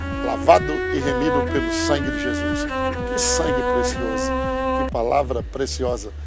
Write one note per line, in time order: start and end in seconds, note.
0.00 0.46 C#4
0.50 0.98 F#4
0.99 1.47 B3
1.47 1.95 E4
1.95 2.68 D4
2.69 2.93 C4
2.94 3.91 B3
3.93 4.89 C4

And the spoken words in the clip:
lavado e remido pelo sangue de Jesus. Que sangue precioso, que palavra preciosa.